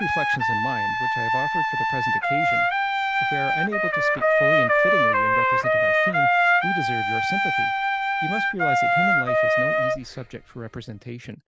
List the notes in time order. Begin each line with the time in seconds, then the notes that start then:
0.00 G#5
0.39 A5
2.22 F5
2.71 G5
3.71 D#5
3.92 D5
4.21 D#5
4.68 D5
5.13 C5
5.63 D#5
6.13 F5
6.61 G5
8.58 F5
9.25 D#5